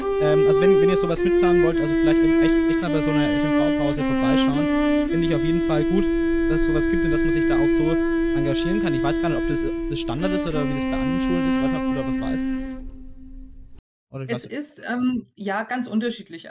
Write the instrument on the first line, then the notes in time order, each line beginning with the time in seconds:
viola
0.00 G4
1.17 F4
1.73 E4
2.86 D4
3.97 C4
4.53 D4
5.09 E4
10.19 D4
10.52 C4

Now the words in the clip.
Ähm, also wenn, wenn ihr sowas mitplanen wollt, also vielleicht echt, echt mal bei so einer SMV-Pause vorbeischauen, finde ich auf jeden Fall gut, dass es sowas gibt und dass man sich da auch so engagieren kann. Ich weiß gar nicht, ob das, ob das Standard ist oder wie das bei anderen Schulen ist. Ich weiß nicht, ob du da was weißt. Es ist ähm, ja ganz unterschiedlich.